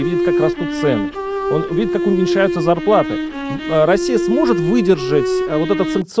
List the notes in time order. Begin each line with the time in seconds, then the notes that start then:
0.00 F4
0.56 D4
1.14 G4
1.68 F4
2.75 D#4
3.31 C#4
3.58 D#4
3.83 F4
4.96 F#4
5.48 D#4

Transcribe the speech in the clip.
и видит, как растут цены. Он видит, как уменьшаются зарплаты. Э, Россия сможет выдержать э, вот, этот санкци...